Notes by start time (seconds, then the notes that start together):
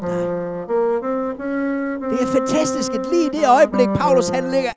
0.00 F3
0.67 A#3
1.00 C4
1.38 C#4
1.99 C4
3.35 G#3
3.71 G3
4.00 F3